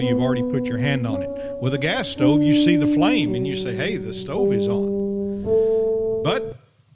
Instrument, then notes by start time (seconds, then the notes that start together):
tuba
0.00 B3
1.09 C#4
2.17 D4
3.26 F#3
4.35 G3
5.44 A3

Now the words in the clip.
you've already put your hand on it. With a gas stove, you see the flame and you say, hey, the stove is on. But